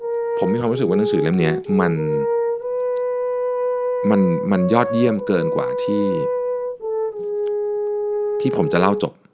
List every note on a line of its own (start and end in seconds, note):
0.00 0.65 A#4
0.70 1.30 G#4
1.30 1.62 F#4
1.65 1.95 G#4
1.95 2.60 A#4
2.60 4.51 B4
4.51 5.16 C#5
5.17 6.79 B4
6.80 7.12 A4
7.12 9.05 G#4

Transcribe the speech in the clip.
ผมมีความรู้สึกว่าหนังสือเล่มนี้มันมันมันยอดเยี่ยมเกินกว่าที่ที่ผมจะเล่าจบ